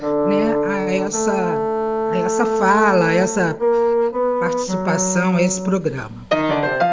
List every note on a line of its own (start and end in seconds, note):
0.00 1.09 D3
1.11 3.57 A3
3.59 4.11 A#3
4.11 4.66 B3
4.67 5.76 F#3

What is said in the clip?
né, a, essa, a essa fala, a essa participação, a esse programa.